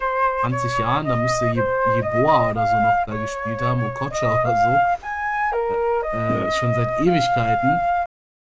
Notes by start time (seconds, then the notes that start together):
0.00 C5
0.50 C#5
1.03 D#5
1.55 C5
2.01 D#5
2.55 F5
3.10 C#5
4.10 D#5
4.45 F5
5.02 G#5
5.52 A#4
6.02 D#5
7.05 F5